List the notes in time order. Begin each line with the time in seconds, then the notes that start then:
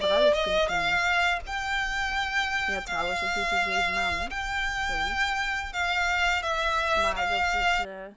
0.00 D5
0.33 D#5
0.68 F5
1.46 G5
2.87 F5
4.30 G5
5.72 F5
6.42 E5
7.16 F5